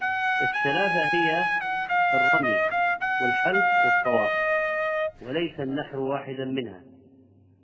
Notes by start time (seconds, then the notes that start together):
0.00 F#5
0.53 G#5
1.60 F#5
1.88 F5
2.42 D#5
2.70 F5
3.00 F#5
3.52 F5
4.04 D#5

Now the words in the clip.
الثلاثة هي الرمي والحلق والطواف وليس النحر واحدا منها.